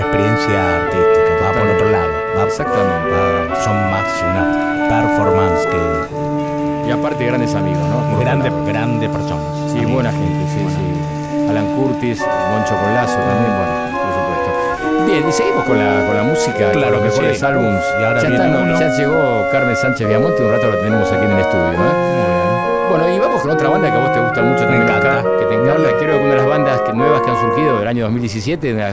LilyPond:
<<
  \new Staff \with { instrumentName = "trumpet" } { \time 4/4 \tempo 4 = 69 fis''4 e''2 d''4 | e''4 fis''4 e''4 fis''4~ | fis''1~ | fis''2 a''4 gis''4~ |
gis''4 fis''2. | f''4 fis''4 f''4 dis''4 | fis''4 gis''2 fis''4 | f''4 dis''2 cis''4 | }
  \new Staff \with { instrumentName = "horn" } { \time 4/4 d''4 cis''2 b'4 | a'1~ | a'1~ | a'2 d''2 |
cis''8 b'8 ais'4 gis'8 ais'8 c''4 | cis''4 dis''4 cis''4 c''4 | cis''4 c''4 cis''8 c''8 ais'8 c''8 | cis''2 c''4 ais'4 | }
  \new Staff \with { instrumentName = "trombone" } { \time 4/4 a'2. fis'8 g'8 | fis'8 e'4 d'4 cis'8 d'4~ | d'1~ | d'2 fis'2 |
f'4 fis'8 f'8 dis'4 gis'4~ | gis'1 | cis'8 dis'8 f'2 fis'4 | gis'4 ais'4 gis'8 fis'8 f'4 | }
  \new Staff \with { instrumentName = "tuba" } { \time 4/4 d'4 a2 b4 | cis'4 d'4 a4 d4~ | d1~ | d4 d'4 cis'4 b4 |
cis'4 dis'8 cis'8 c'8 ais8 gis4 | cis'4 c'4 cis'4 gis4 | ais4 f4 ais4 dis4 | f4 fis4 gis4 ais4 | }
>>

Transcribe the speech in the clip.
experiencia artística. Va por otro lado. Va, Exactamente. va- son más una performance que. Y aparte grandes amigos, ¿no? Grandes lado. grande personas. Sí, Amigos, buena gente, sí, buena sí. gente. Alan Curtis, Moncho con Lazo también, bueno, por supuesto. Bien, y seguimos con la, con la música, con Claro los que mejores sí. álbums. Ya, viene no, ya llegó Carmen Sánchez Viamonte, un rato lo tenemos aquí en el estudio. ¿eh? Muy bien. Bueno, y vamos con otra banda que a vos te gusta mucho también. Oscar, que te encanta. No lo- Creo que una de las bandas que- nuevas que han surgido del año 2017, de las